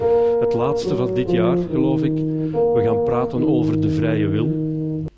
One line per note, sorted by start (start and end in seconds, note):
0.00 0.84 A#3
0.84 1.26 F#3
1.27 1.69 F3
1.69 2.53 D#3
2.53 3.34 A#3
3.34 5.03 D#3